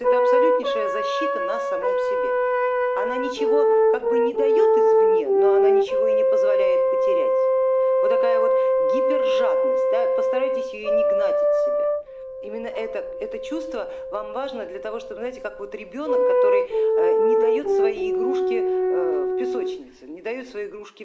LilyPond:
\new Staff \with { instrumentName = "horn" } { \time 4/4 \tempo 4 = 97 b'4 cis''2 b'4~ | b'4. a'4 ais'8 a'4~ | a'8 g'4 c''2~ c''8~ | c''1~ |
c''4. d''2 c''8~ | c''1~ | c''2 b'4 a'4~ | a'8 g'8 fis'2. | }